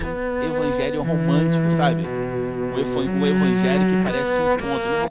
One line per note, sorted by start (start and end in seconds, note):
0.02 1.03 B3
1.03 2.03 E3
2.03 3.05 B2
3.05 4.07 F#3
4.08 4.59 B3
4.59 5.08 A#3